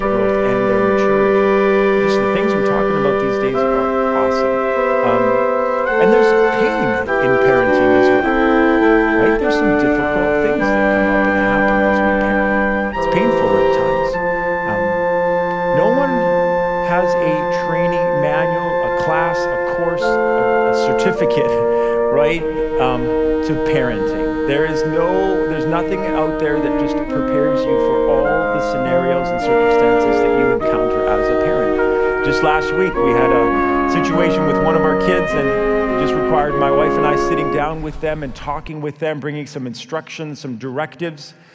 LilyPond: <<
  \new Staff \with { instrumentName = "trumpet" } { \time 4/4 \tempo 4 = 51 d''2. e''4~ | e''4 fis''4 g''2 | fis''4 g''2 ais''4 | a''1~ |
a''4 f''4 g''2~ | g''1 | f''2 dis''4 ais'4 | cis''4 dis''2 cis''4 | }
  \new Staff \with { instrumentName = "horn" } { \time 4/4 b'2. c''4~ | c''2 b'4 a'4~ | a'4 b'2 c''4~ | c''1~ |
c''2 d''4 ais'4~ | ais'2. c''4~ | c''4 ais'8 gis'8 fis'2 | f'4 ais'4 gis'8 fis'8 f'4 | }
  \new Staff \with { instrumentName = "viola" } { \time 4/4 g'1~ | g'4 a'4 g'8 fis'8 e'4 | d'2. g'4 | f'1~ |
f'2. dis'4~ | dis'1~ | dis'4 d'4 dis'2 | cis'2 c'4 gis4 | }
  \new Staff \with { instrumentName = "bassoon" } { \time 4/4 g2. c'4 | b4 a4 e'8 d'8 c'8 a8 | d'8 d8 g2 e4 | f1 |
f'4 a4 ais4 dis4~ | dis2 dis'8 d'8 c'8 ais8 | gis8 f8 ais4 dis2 | ais8 gis8 fis4 gis4 cis4 | }
>>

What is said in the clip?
growth and their maturity. Just the things we're talking about these days are awesome. Um, and there's pain in parenting as well, right? There's some difficult things that come up and happen as we parent. It's painful at times. Um, no one has a training manual, a class, a course, a, a certificate, right? Um, to parenting. There is no, there's nothing out there that just prepares you for all the scenarios and circumstances that you encounter as a parent. Just last week, we had a situation with one of our kids, and it just required my wife and I sitting down with them and talking with them, bringing some instructions, some directives,